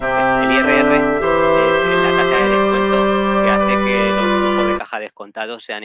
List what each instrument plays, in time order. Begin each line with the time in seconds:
0.00 bassoon C3, clarinet C4, oboe G4, flute E5
0.61 bassoon D3
1.18 bassoon E3, clarinet G4, oboe C5
1.81 bassoon F3
2.38 bassoon G3, flute D5
3.59 oboe B4
4.19 clarinet F4